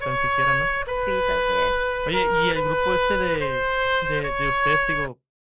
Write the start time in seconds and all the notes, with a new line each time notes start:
0.00 C#5
0.86 B4
2.12 A#4
2.54 B4
3.40 C5
4.23 C#5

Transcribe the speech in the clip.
tan siquiera, ¿no? Sí, también. Oye, y el grupo este de, de, de ustedes, digo,